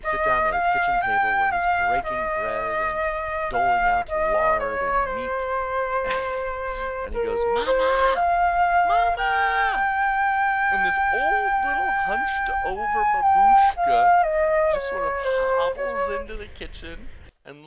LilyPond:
\new Staff \with { instrumentName = "flute" } { \time 4/4 \tempo 4 = 118 dis''4 f''4 g''4 f''4 | dis''2. f''4 | dis''4 cis''4 c''2~ | c''2 ais'4 c''4 |
f''2 g''2~ | g''1~ | g''4 gis''4 g''4 f''4 | dis''4 cis''4 c''4 cis''4 | }